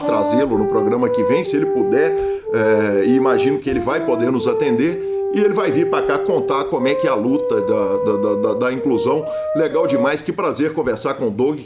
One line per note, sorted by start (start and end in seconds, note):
0.00 0.49 D4
0.49 0.97 G4
0.98 1.44 B4
1.44 2.40 G4
2.43 2.88 A4
2.88 3.60 G4
3.65 3.87 F4
3.87 4.35 E4
4.36 4.85 A4
4.87 6.77 G4
6.77 7.24 C5
7.24 8.69 B4
8.73 9.20 A#4
9.20 9.68 D#5
9.69 10.14 C#5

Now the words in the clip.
trazê-lo no programa que vem, se ele puder, é, e imagino que ele vai poder nos atender. E ele vai vir para cá contar como é que é a luta da, da, da, da, inclusão. Legal demais, que prazer conversar com o Doug.